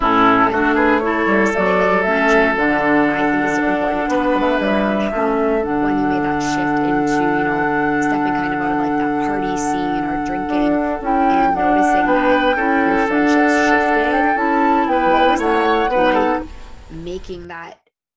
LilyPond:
<<
  \new Staff \with { instrumentName = "flute" } { \time 4/4 \tempo 4 = 117 a'4. b'8 cis''4 d''4 | e''4 fis''2.~ | fis''4 e''2 fis''4~ | fis''1~ |
fis''1~ | fis''4. g''4 fis''4 g''8~ | g''4. fis''2 g''8 | a''4 g''4 fis''2 | }
  \new Staff \with { instrumentName = "oboe" } { \time 4/4 e'4 fis'8 gis'8 a'2~ | a'1 | b'2 a'2~ | a'1~ |
a'1~ | a'2.~ a'8 b'8~ | b'8 a'2.~ a'8~ | a'4 b'4 cis''4 b'8 a'8 | }
  \new Staff \with { instrumentName = "clarinet" } { \time 4/4 cis'4 d'4 e'4 fis'4 | cis'4 d'2.~ | d'2 cis'4 d'4~ | d'1~ |
d'1~ | d'4. e'4 d'4.~ | d'8 e'4 d'2~ d'8 | e'2. dis'4 | }
  \new Staff \with { instrumentName = "bassoon" } { \time 4/4 a,4 a4. g8 fis4 | a4 d2 d'4 | b4 g4 a4 d4~ | d1~ |
d1~ | d8 d'4 cis'4 d'4 b8~ | b8 cis'4 d'2~ d'8 | cis'4 b4 a4 b4 | }
>>